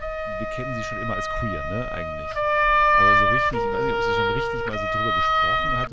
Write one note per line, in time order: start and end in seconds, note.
0.00 2.35 D#5
2.35 3.52 D5
3.53 4.71 A#4
4.72 5.87 D#5